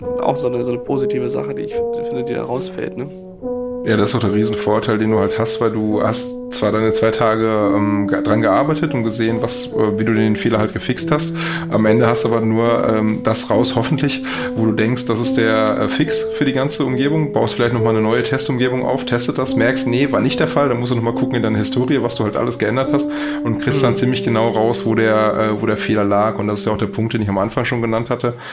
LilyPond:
\new Staff \with { instrumentName = "tuba" } { \time 4/4 \tempo 4 = 71 b4 gis4 ais4 fis4 | b4 gis4 a4 b4 | a4 d'4. cis'8 b8 a8 | g8 fis8 e4 a4 b4 |
c'4 b4 c'4 a4 | gis4 a4 b4 c'4 | b4 c'4 cis'4 d'4 | g1 | }